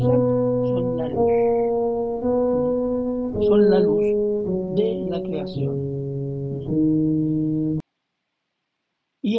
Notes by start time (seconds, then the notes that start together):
0.00 B3
1.15 A#3
2.21 B3
3.34 G#3
4.45 F#3
5.55 C#3
6.67 D#3